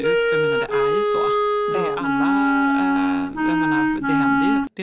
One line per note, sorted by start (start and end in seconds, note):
0.00 0.67 A#4
0.68 1.98 G#4
1.98 3.32 C#4
3.33 3.99 D#4
3.99 4.65 C#4